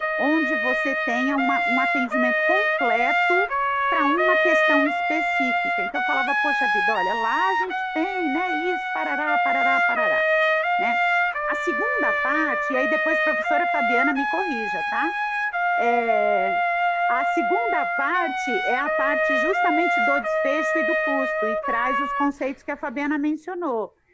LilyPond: \new Staff \with { instrumentName = "trumpet" } { \time 4/4 \tempo 4 = 86 dis''2 f''4 dis''4 | f''4 cis''4 dis''4 f''4~ | f''8 fis''8 gis''4 ais''4 fis''4~ | fis''4~ fis''16 f''4 dis''4 f''8.~ |
f''16 d''2 dis''4 f''8.~ | f''16 gis''2 f''4.~ f''16~ | f''2 fis''4 dis''4 | f''4 dis''2 cis''4 | }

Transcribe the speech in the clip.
onde você tenha uma, um atendimento completo para uma questão específica. Então, falava, poxa vida, olha, lá a gente tem, né, isso, parará, parará, parará, né? A segunda parte, e aí depois a professora Fabiana me corrija, tá? É, a segunda parte é a parte justamente do desfecho e do custo, e traz os conceitos que a Fabiana mencionou,